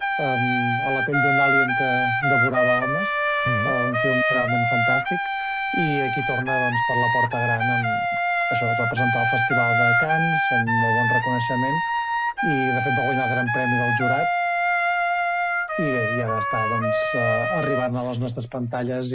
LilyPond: \new Staff \with { instrumentName = "trumpet" } { \time 4/4 \tempo 4 = 107 g''2 f''4 g''4 | f''8 dis''8 d''2 dis''4 | f''4 g''2~ g''8 gis''8 | ais''4 gis''8 g''8 f''2 |
g''4 f''4 g''4 a''4 | ais''2 g''2 | gis''4 f''2. | dis''4 cis''4 dis''2 | }